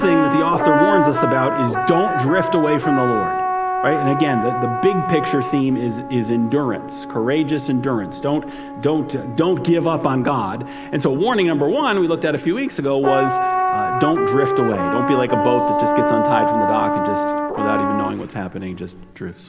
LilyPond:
\new Staff \with { instrumentName = "trombone" } { \time 4/4 \tempo 4 = 106 cis'4 d'4 e'4 fis'4 | e'4 fis'2.~ | fis'2 cis'2~ | cis'1~ |
cis'1~ | cis'2. fis'4~ | fis'4 g'4 cis'4 d'4~ | d'2. cis'4 | }